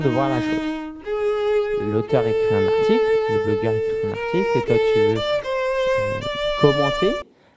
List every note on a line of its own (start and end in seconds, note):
0.00 1.02 D#4
1.04 2.07 G#4
2.07 4.14 A4
4.14 4.66 A#4
4.66 5.15 A4
5.15 5.41 D5
5.43 6.21 C5
6.21 7.22 D5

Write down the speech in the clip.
de voir la chose. L'auteur écrit un article, le blogueur écrit un article, et toi tu veux euh, commenter.